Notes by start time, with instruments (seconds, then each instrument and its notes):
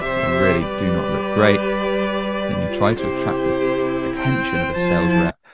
0.00 cello C3, viola G4, violin C5 E5
0.59 cello G3, violin B4 D5
2.69 viola F4
2.95 cello C3, viola E4, violin G4 C5
4.13 cello C4, violin C5 G5
4.74 cello F3, viola F4, violin A5
5.00 viola E4